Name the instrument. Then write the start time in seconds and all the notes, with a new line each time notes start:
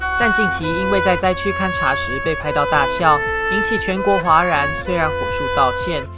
oboe
0.00 F#4
0.62 B4
1.22 C#5
2.44 B4
3.02 A4
3.95 B4
4.23 C#5
4.85 B4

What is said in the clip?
但近期因为在灾区勘察时被拍到大笑，引起全国哗然。虽然火速道歉，